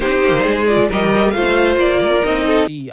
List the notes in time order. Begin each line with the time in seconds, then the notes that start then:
0.00 C4 D#4 G4 C5
0.23 A#3
0.43 G#3 G#4
0.66 F4 D5
0.89 G3 G4 A#4 D#5
1.30 A3 F4 C5 F5
1.76 A#3 D5
1.99 A#4
2.23 C4 D#4 D#5
2.46 A4